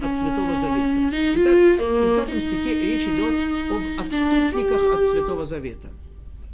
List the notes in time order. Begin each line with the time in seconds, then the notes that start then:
0.00 C#4
1.12 D#4
1.35 F4
1.79 A#3
2.27 D#4
4.11 D4
4.52 G4